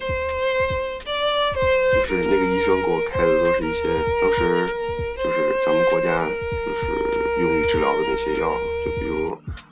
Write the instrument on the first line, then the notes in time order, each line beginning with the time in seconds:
violin
0.00 C5
1.06 D5
1.54 C5
2.07 A#4
3.11 C5
3.61 A#4
5.16 C5
6.19 A#4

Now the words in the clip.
就是那个医生给我开的都是一些当时就是咱们国家就是用于治疗的那些药，就比如